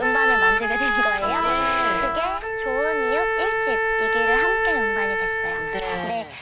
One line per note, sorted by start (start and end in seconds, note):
0.01 0.61 A4
0.61 1.20 G#4
1.20 2.40 E4
2.41 5.99 A4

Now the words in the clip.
음반을 만들게 된 거예요. 예. 그게 좋은 이웃 1집 이기를 함께 음반이 됐어요. 네.